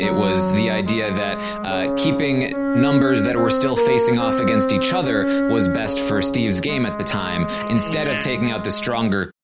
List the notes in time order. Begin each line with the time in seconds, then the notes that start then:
0.00 F#3
0.84 G#3
1.67 C#3
2.50 C#4
3.34 C4
3.74 A#3
4.18 C4
5.01 C#4
5.81 C#3
6.67 G#3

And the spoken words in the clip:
It was the idea that uh, keeping numbers that were still facing off against each other was best for Steve's game at the time, instead of taking out the stronger